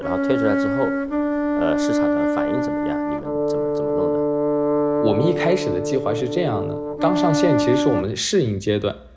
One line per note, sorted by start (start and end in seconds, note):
0.00 1.07 C#4
1.09 3.21 D4
3.21 6.96 D3
6.96 8.04 D4